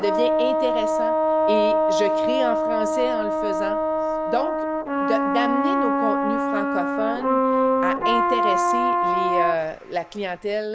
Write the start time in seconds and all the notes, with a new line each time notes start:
0.00 D#4
4.86 C#4
7.22 C4
8.01 F4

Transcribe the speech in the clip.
devient intéressant, et je crée en français en le faisant. Donc, d'amener nos contenus francophones à intéresser les, euh, la clientèle